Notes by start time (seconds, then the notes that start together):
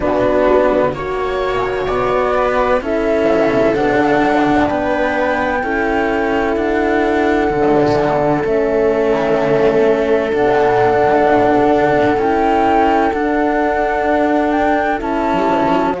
0.00 B3 D4 F#4 B4
0.93 A#3 F#4 C#5
1.87 B3 D5
2.35 B4
2.81 C#4 E4 A4 E5
3.74 D4 F#5
4.67 B3 B4 G5
5.62 C#4 E4 A4
6.56 D4 F#5
7.49 D3 D4
8.42 A3 C#4 E5
10.29 D4 F#5
12.17 C#4 E4 G5
13.12 D4 F#5
14.51 G5
14.98 C#4 E4 A5